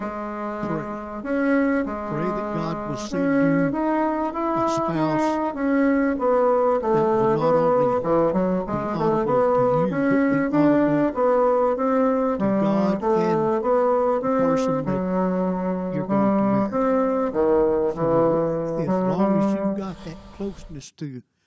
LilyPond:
\new Staff \with { instrumentName = "bassoon" } { \time 4/4 \tempo 4 = 97 gis2 cis'4 gis4~ | gis4 cis'4 dis'4 e'4 | dis'4 cis'4 b4 a4 | b4 e8 fis8 gis8 a8 b4 |
cis'4 d'4 b4 c'4 | g4 a4 b4 c'4 | fis2 g4 c'4 | dis4 e4. fis8 g4 | }